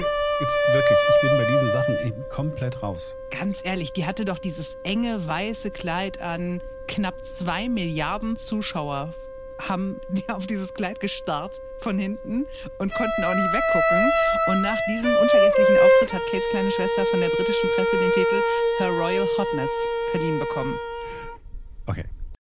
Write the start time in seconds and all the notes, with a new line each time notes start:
0.00 D5
2.09 C5
12.90 E5
15.03 D5
15.53 C5
16.09 A#4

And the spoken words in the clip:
jetzt wirklich, ich bin bei diesen Sachen eben komplett raus. Ganz ehrlich, die hatte doch dieses enge weiße Kleid an, knapp zwei Milliarden Zuschauer haben auf dieses Kleid gestarrt von hinten und konnten auch nicht weggucken. Und nach diesem unvergesslichen Auftritt hat Kates kleine Schwester von der britischen Presse den Titel Her Royal Hotness verliehen bekommen. Okay.